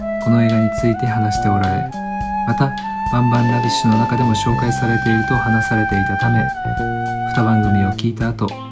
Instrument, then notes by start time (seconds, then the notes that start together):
flute
0.00 E5
0.93 F#5
1.88 G#5
2.81 A5
4.66 G5
6.53 F#5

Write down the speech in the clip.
この映画について話しておられまたバンバンラビッシュの中でも紹介されていると話されていたため 2番組を聞いた後